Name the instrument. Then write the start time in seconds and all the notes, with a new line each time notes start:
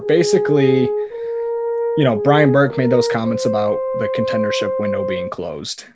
horn
0.00 G#4
1.10 A#4
2.10 G#4
2.66 A#4
3.23 C5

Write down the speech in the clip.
basically you know, Brian Burke made those comments about the contendership window being closed.